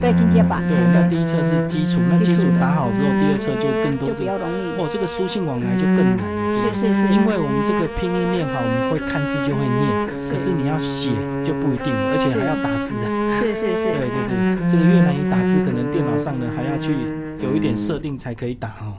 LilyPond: \new Staff \with { instrumentName = "cello" } { \time 4/4 \tempo 4 = 107 f,4 f4 e4 f4~ | f4 g4 a4 ais4~ | ais2 fis4 gis4 | g4 gis4 ais4 c'4 |
cis'4 gis4 cis2~ | cis4 c'4 cis'4 gis4 | a4 gis8 fis8 f4 fis4 | d4 dis2 gis,4 | }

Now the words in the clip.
对，进阶版。对，那第一册是基础，那基础打好之后，第二册就更多，就比较容易。哦，这个书信往来就更难了。是是是。因为我们这个拼音念好，我们会看字就会念，可是你要写就不一定了，而且还要打字。是是是。对对 对。这个越南语打字可能电脑上呢还要去有一点设定才可以打哦。